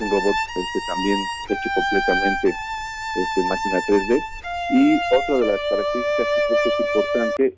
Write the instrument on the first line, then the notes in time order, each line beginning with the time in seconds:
violin
0.00 A5
0.47 A#5
1.48 G5
2.45 A5
4.43 F5
5.41 D5